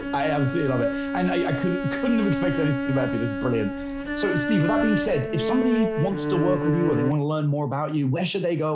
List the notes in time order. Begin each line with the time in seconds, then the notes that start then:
0.00 C#4
4.05 D4
5.10 A3
6.11 D3